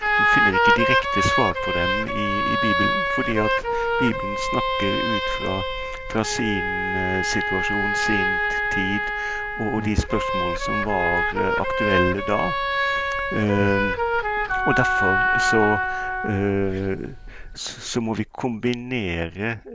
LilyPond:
\new Staff \with { instrumentName = "oboe" } { \time 4/4 \tempo 4 = 116 gis'4 ais'8 c''8 cis''4 c''4 | cis''2~ cis''8 c''8 ais'4 | c''1 | gis'1~ |
gis'2.~ gis'8 c''8~ | c''8 cis''8 gis'4 ais'8 c''4 cis''8~ | cis''2 b'4 ais'8 gis'8 | fis'1 | }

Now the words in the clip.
Du finner ikke direkte svar på dem i, i Bibelen, fordi at Bibelen snakker ut fra, fra sin uh, situasjon, sin tid, og, og, de spørsmål som var uh, aktuelle da. Uh, og derfor så, så, må vi kombinere